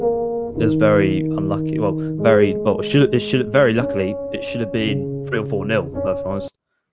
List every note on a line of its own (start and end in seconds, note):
0.00 0.54 A#3
0.57 2.18 D#3
2.18 3.79 G#3
3.79 4.86 C#4
4.86 5.94 C#3
5.94 6.48 C#4